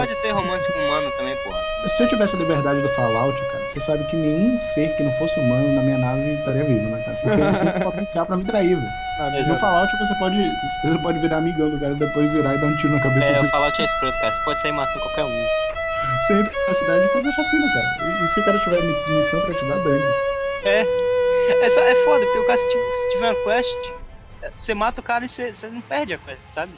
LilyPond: \new Staff \with { instrumentName = "violin" } { \time 4/4 \tempo 4 = 80 cis''2 dis''4 cis''4~ | cis''4 dis''2.~ | dis''2.~ dis''16 fis''8.~ | fis''1 |
e''1 | dis''4 e''4 cis''4 fis''4 | e''4 d''4 cis''4. b'8~ | b'1 | }